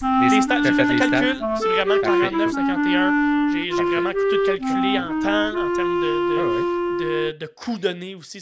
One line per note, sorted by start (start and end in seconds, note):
0.01 0.46 C4
0.46 1.38 D4
1.38 1.60 A3
1.60 1.83 A4
1.84 2.04 G4
2.04 2.27 F4
2.30 2.51 E4
2.51 2.73 C#4
2.73 3.65 D4
3.68 4.12 F4
4.12 4.58 G4
4.58 5.04 C4
5.04 5.49 D#4
5.51 7.31 F4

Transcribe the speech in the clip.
des stats. t'as J'ai fait, le calcul, c'est vraiment Parfait, 49-51. J'ai vraiment tout calculé en temps, en termes de, de, Ah ouais. de, de coûts donnés aussi.